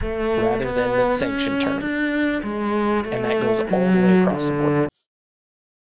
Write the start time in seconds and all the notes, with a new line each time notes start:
0.01 A3
0.63 B3
1.19 C#4
1.81 D4
2.43 G#3
3.04 A3
3.70 F#3
4.30 D3